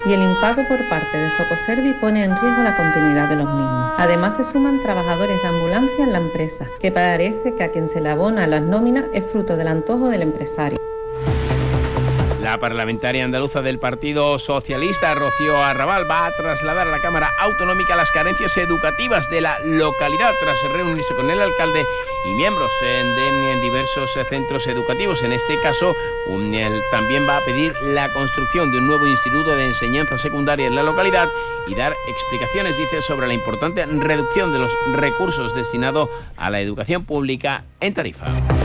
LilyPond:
\new Staff \with { instrumentName = "oboe" } { \time 4/4 \tempo 4 = 53 ais'8 gis'4. g'4 dis'4 | b'2 a'2~ | a'1~ | a'4 cis''4 d''2~ |
d''4. c''4 b'4 c''8~ | c''4. ais'2 c''8~ | c''8 d''2~ d''8 ais'4 | c''2 ais'2 | }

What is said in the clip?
Y el impago por parte de Socoservi pone en riesgo la continuidad de los mismos. Además, se suman trabajadores de ambulancia en la empresa que parece que a quien se le abona las nóminas es fruto del antojo del empresario. La parlamentaria andaluza del Partido Socialista, Rocío Arrabal, va a trasladar a la Cámara Autonómica las carencias educativas de la localidad tras reunirse con el alcalde y miembros de diversos centros educativos. En este caso, también va a pedir la construcción de un nuevo instituto de enseñanza secundaria en la localidad y dar explicaciones, dice, sobre la importante reducción de los recursos destinados a la educación pública en Tarifa.